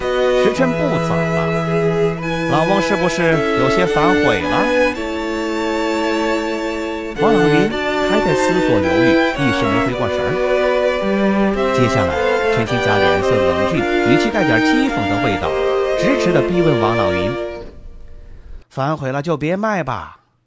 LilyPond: <<
  \new Staff \with { instrumentName = "violin" } { \time 4/4 \tempo 4 = 109 dis''4 e''2. | gis''2 e''4 fis''4 | gis''4 a''2.~ | a''4 fis''4 a''2 |
g''4 fis''8 e''8 d''2~ | d''4 e''4 f''4 g''4 | dis''4 f''4 g''4 f''4 | dis''2 d''2 | }
  \new Staff \with { instrumentName = "violin" } { \time 4/4 b'2. gis'4 | b'2 a'2 | b'4 cis''2.~ | cis''4 a'4 d''4 c''8 b'8~ |
b'4 cis''4 b'2~ | b'4 c''2 d''4 | c''4 ais'2. | c''2 ais'2 | }
  \new Staff \with { instrumentName = "viola" } { \time 4/4 fis'4 gis'2. | e'2. d'4~ | d'4 e'2.~ | e'4 d'4 fis'2 |
e'4 cis'4 fis'2 | g'2 a'4 g'4~ | g'4 f'4 dis'4 d'4 | g'4 f'2. | }
  \new Staff \with { instrumentName = "cello" } { \time 4/4 b4 e2.~ | e4 e'4 cis'4 d'4 | b4 a2.~ | a4 d4 d'4 dis'4 |
e'4 ais4 b2 | g4 c'4 b8 a8 b4 | c'4 d'4 dis'4 ais4~ | ais4 a4 ais2 | }
>>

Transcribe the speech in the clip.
时辰不早了。”朗翁是不是有些反悔了？王朗云还在思索犹豫，一时没回过神儿。接下来，陈兴家脸色冷峻，语气带点讥讽的味道，直直的逼问王朗云：“反悔了就别卖吧，